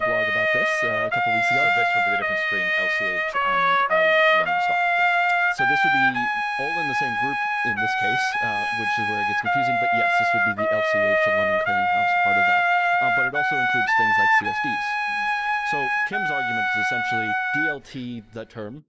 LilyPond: \new Staff \with { instrumentName = "trumpet" } { \time 4/4 \tempo 4 = 108 dis''2 f''2 | dis''2 cis''4 dis''4 | f''2 g''4 gis''4~ | gis''2 fis''4 gis''4~ |
gis''4 f''2 dis''4~ | dis''4 f''2. | fis''4 a''4 gis''2~ | gis''4 fis''2. | }